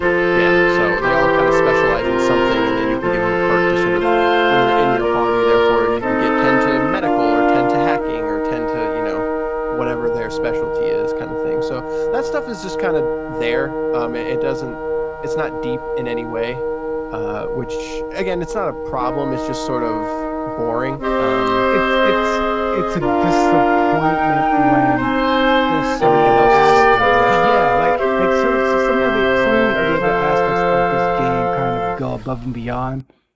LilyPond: <<
  \new Staff \with { instrumentName = "flute" } { \time 4/4 \tempo 4 = 60 c''1 | f''4 d''4 dis''4 f''4 | g''1~ | g''1~ |
g''1~ | g''4 dis''2 f''4 | g''4 gis''4 g''4 f''4 | e''2 f''2 | }
  \new Staff \with { instrumentName = "oboe" } { \time 4/4 a'4 g'8 a'8 ais'4 a'4 | c''4 ais'4 a'4 ais'4~ | ais'1~ | ais'1~ |
ais'1~ | ais'4 c''2 ais'4~ | ais'4 c''4 d''2 | c''1 | }
  \new Staff \with { instrumentName = "clarinet" } { \time 4/4 f'4 g'4 f'8 e'8 f'4~ | f'2 dis'4 f'4 | dis'1~ | dis'1~ |
dis'1~ | dis'4 g'4 gis'4 f'4 | dis'2 f'8 g'8 gis'4 | g'4. a'16 ais'16 a'2 | }
  \new Staff \with { instrumentName = "bassoon" } { \time 4/4 f4 e4 c4 f4 | a4 ais4 c'4 d'4 | dis'2 dis2~ | dis1~ |
dis2. dis'4~ | dis'4 c'2 d'4 | dis'8 d'8 c'4 ais4 b4 | c'4 c4 f2 | }
>>